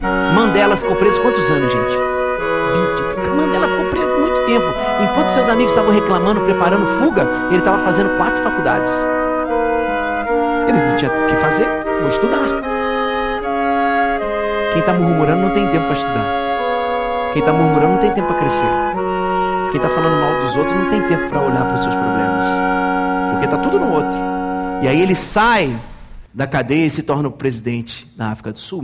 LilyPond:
<<
  \new Staff \with { instrumentName = "flute" } { \time 4/4 \tempo 4 = 76 fis''4 cis''4 dis''4 cis''4~ | cis''4 dis''4 e''8 dis''8 cis''4~ | cis''4 b'2 dis''4 | f''2 dis''2 |
gis''4 f''4 dis''4 f''4~ | f''2 fis''4 gis''4 | ais''4 gis''2 fis''4~ | fis''1 | }
  \new Staff \with { instrumentName = "oboe" } { \time 4/4 ais'8 b'8 cis''4. b'4. | ais'4 b'2. | ais'4 fis'2. | b'4 ais'8 gis'8 g'4 ais'4 |
dis''4 cis''4 c''4 cis''4~ | cis''2. b'4 | ais'4 dis''4 cis''8 gis'8 ais'4~ | ais'1 | }
  \new Staff \with { instrumentName = "clarinet" } { \time 4/4 cis'4 fis'2 gis'4 | fis'2 b4 gis'4 | fis'8 e'8 dis'2.~ | dis'4 d'4 dis'4 g'4 |
gis'1~ | gis'2 cis'4 f'4 | fis'2 f'4 cis'4~ | cis'1 | }
  \new Staff \with { instrumentName = "bassoon" } { \time 4/4 fis8 gis8 ais4 b4 e4 | fis4 b4 gis8 fis8 e4 | fis4 b,2 b4 | ais8 gis8 ais4 dis4 dis'8 cis'8 |
c'4 cis'4 gis4 cis'4~ | cis'4 b4 ais4 gis4 | fis4 b4 cis'4 fis4~ | fis1 | }
>>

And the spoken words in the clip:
Mandela ficou preso quantos anos, gente? 20. Mandela ficou preso muito tempo. Enquanto seus amigos estavam reclamando, preparando fuga, ele estava fazendo quatro faculdades. Ele não tinha o que fazer, vou estudar. Quem está murmurando não tem tempo para estudar. Quem está murmurando não tem tempo para crescer. Quem está falando mal dos outros não tem tempo para olhar para os seus problemas. Porque está tudo no outro. E aí ele sai da cadeia e se torna o presidente da África do Sul.